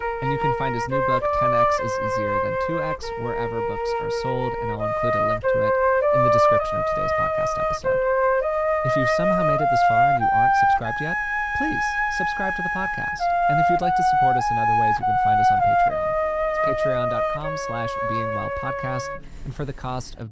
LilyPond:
\new Staff \with { instrumentName = "flute" } { \time 4/4 \tempo 4 = 100 ais'4. c''8 d''4 c''4~ | c''4 ais'2. | dis''4 c''4 d''4 dis''4~ | dis''4 c''4 dis''2 |
f''4 g''4 gis''2~ | gis''2 f''4 fis''4 | gis''4 fis''4 f''8 dis''4.~ | dis''4 cis''2. | }